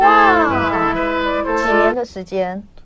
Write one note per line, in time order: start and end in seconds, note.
0.00 0.47 A3
0.00 1.68 E4
0.00 0.45 A4
0.00 0.50 C5
0.47 1.43 G#3
0.47 0.71 B4
0.47 1.23 E5
0.71 0.94 A4
0.94 1.43 B4
1.24 1.43 D5
1.43 1.94 A3
1.43 1.94 A4
1.43 1.67 C5
1.67 1.93 F4
1.67 1.91 D5